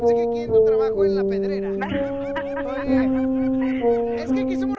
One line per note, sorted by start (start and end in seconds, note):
0.00 0.48 A#3
0.48 0.94 A3
0.94 1.90 G3
1.90 2.85 C#4
2.86 3.80 C4
3.80 4.27 A#3
4.27 4.75 C4